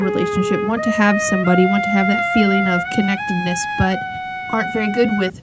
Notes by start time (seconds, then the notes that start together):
0.00 G#4
0.75 D#5
1.44 F5
2.85 F#5
3.17 G#5
3.90 F#5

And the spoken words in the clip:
relationship, want to have somebody, want to have that feeling of connectedness, but aren't very good with